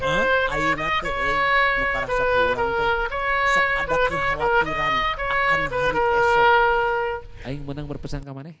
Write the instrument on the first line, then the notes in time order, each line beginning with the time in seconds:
oboe
0.00 C5
0.50 C#5
0.76 D#5
1.03 C#5
2.07 B4
2.57 A#4
3.10 C#5
3.87 B4
4.10 C#5
4.39 A#4
4.65 D#5
5.17 C#5
5.70 B4
5.93 A#4